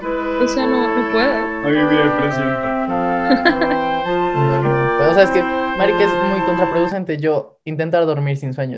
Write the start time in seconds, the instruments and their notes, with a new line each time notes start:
0.00 bassoon G#3, clarinet E4, flute B4, oboe B4
0.57 bassoon A3, oboe A4, flute C#5
1.73 bassoon B3, clarinet D4, oboe G4, flute D5
2.29 bassoon C4, clarinet C4, flute E5
2.87 bassoon F3, oboe A4, flute F5
3.44 bassoon E3, oboe C5, flute G5
4.04 bassoon F3, clarinet F4, flute A5
4.32 bassoon A3
4.62 bassoon A#3, oboe D5, flute G5
5.19 bassoon C4, clarinet E4, oboe C5
5.77 bassoon F3, clarinet F4, flute A5
6.34 clarinet E4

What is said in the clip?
O sea, no, no puedo. A mí mi depresión tampoco. No, no, no puedo. O sea, es que, marica, es muy contraproducente yo intentar dormir sin sueño.